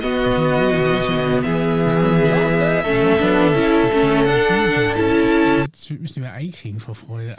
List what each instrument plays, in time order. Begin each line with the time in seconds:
0.00 viola B3, cello B3, violin F#4 D#5
0.73 cello B2
1.42 cello E3, violin G#4 E5
2.83 cello A3, viola C#4, violin A4
3.19 cello B3, viola D4
3.52 cello C#4, viola E4
3.92 cello A3, viola C#4
4.24 cello D4, viola D4, violin F#5
4.95 cello C#4, viola E4, violin A5